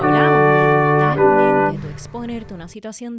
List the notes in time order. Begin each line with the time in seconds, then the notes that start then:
0.00 D3 F#4 A4 D5
1.14 G3 D4 G4 B4